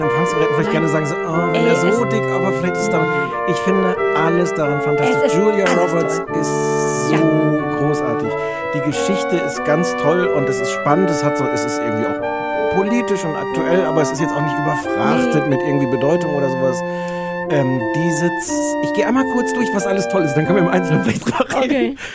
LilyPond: <<
  \new Staff \with { instrumentName = "trumpet" } { \time 4/4 \tempo 4 = 91 d''4 e''4 f''4 e''4 | f''4 d''4 e''8 d''16 e''16 f''4 | e''4. d''2~ d''8~ | d''8 e''4 fis''4 d''4 e''8~ |
e''8 fis''2 g''4 ais''8~ | ais''4. a''4 g''4 a''8~ | a''2~ a''8 ais''8 a''4 | ais''4 a''4 g''2 | }
  \new Staff \with { instrumentName = "horn" } { \time 4/4 ais'2 a'4 g'4 | a'4 ais'2 a'4~ | a'4 g'8 fis'2 a'8~ | a'4 b'8 cis''4 b'4. |
cis''8 d''2.~ d''8~ | d''8 e''4 f''4 c''4.~ | c''1 | d''4 a'4 d''4 c''8 ais'8 | }
  \new Staff \with { instrumentName = "trombone" } { \time 4/4 f'4 g'4 c'2~ | c'8 f'4. g'4 cis'8 d'8~ | d'8 cis'4 a2 fis'8~ | fis'8 e'4 cis'4 fis'4 g'8~ |
g'8 a'2 d'4 g'8~ | g'4. f'4 g'4 f'8~ | f'1~ | f'2. e'4 | }
  \new Staff \with { instrumentName = "tuba" } { \time 4/4 ais8 a8 g4 f4 c4 | f4 ais8 a8 g4 a4~ | a4. d2 d'8~ | d'8 cis'4 ais4 b4 g8~ |
g8 d'2 ais8 a8 g8~ | g8 c'4 d'4 e'4 f'8~ | f'8 f2 f'8 e'4 | d'4 c'4 ais4 c'4 | }
>>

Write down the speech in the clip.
Empfangsgeräten vielleicht Nein. gerne sagen so, oh, wenn Ey, er so es- dick, aber vielleicht ist da. Ich finde alles daran fantastisch. Es ist Julia Roberts toll. ist so großartig. Die Geschichte ist ganz toll und es ist spannend. Es hat so, es ist irgendwie auch politisch und aktuell, aber es ist jetzt auch nicht überfrachtet Nee. mit irgendwie Bedeutung oder sowas. Ähm, diese, Z- ich gehe einmal kurz durch, was alles toll ist, dann können wir im Einzelnen vielleicht drüber reden. Okay.